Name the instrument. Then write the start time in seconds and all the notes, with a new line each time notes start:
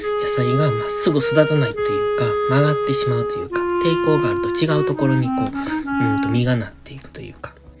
clarinet
0.00 G#4
1.18 A#4
1.74 G#4
3.50 F4
4.65 F#4
4.93 D#4
5.21 C4
5.50 C#4
5.66 D#4
5.82 C#4